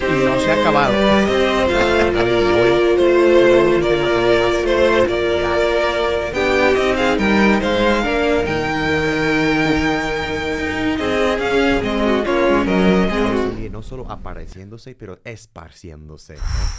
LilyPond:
<<
  \new Staff \with { instrumentName = "violin" } { \time 4/4 \tempo 4 = 142 c''2 d''4 dis''4 | f''4 d''2 c''4~ | c''4 d''2 c''4 | d''2. g''4 |
dis''8 f''8 g''4 f''2 | g''1~ | g''2 dis''4 f''4 | dis''4 cis''4 dis''2 | }
  \new Staff \with { instrumentName = "violin" } { \time 4/4 g'4 c''4 b'4 c''4~ | c''4 ais'2 c''4~ | c''4 ais'2 c''4 | ais'2. g'4~ |
g'8 gis'8 ais'4 c''4 ais'4~ | ais'1~ | ais'2 gis'2~ | gis'8 fis'8 f'4 ais'4 gis'8 fis'8 | }
  \new Staff \with { instrumentName = "viola" } { \time 4/4 dis'2 g'2 | f'1~ | f'1~ | f'2. d'4 |
dis'2. d'4 | dis'1~ | dis'2. cis'4 | c'4 cis'2 c'4 | }
  \new Staff \with { instrumentName = "cello" } { \time 4/4 c'4 gis4 g4 c'4 | a4 ais2 a4~ | a4 ais2 a4 | ais2. b4 |
c'4 g4 gis4 ais4 | dis1~ | dis4 dis'4 c'4 cis'4 | gis4 ais8 gis8 fis4 gis4 | }
>>